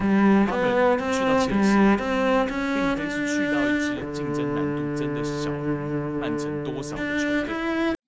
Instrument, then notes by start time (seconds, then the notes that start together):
cello
0.00 G3
0.49 B3
0.99 C4
1.50 G3
1.98 C4
2.49 C#4
2.97 D4
4.01 D3
6.96 D4
7.46 E4